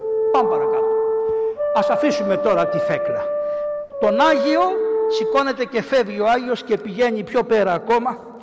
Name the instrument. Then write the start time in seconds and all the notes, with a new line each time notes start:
horn
0.00 A4
1.56 D5
3.90 C#5
4.67 A4